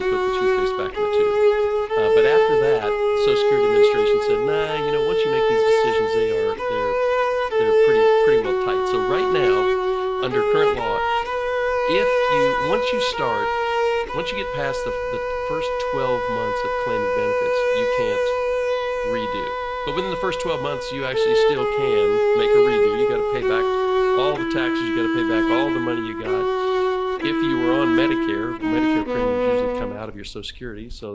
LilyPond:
\new Staff \with { instrumentName = "violin" } { \time 4/4 \tempo 4 = 64 fis'4 gis'4 a'4 gis'4~ | gis'4 a'2 b'4 | a'4 fis'2 gis'8 ais'8 | b'2 ais'4 b'4~ |
b'1~ | b'2~ b'8 a'8 gis'4~ | gis'4 fis'4 e'2 | fis'4 e'4. dis'8 b4 | }